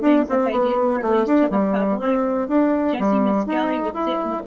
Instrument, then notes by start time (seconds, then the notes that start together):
bassoon
0.00 D4
0.29 C4
0.51 B3
1.01 A3
1.26 D4
1.50 G3
1.99 C4
2.48 D4
2.99 G3
3.46 D#4
3.93 E4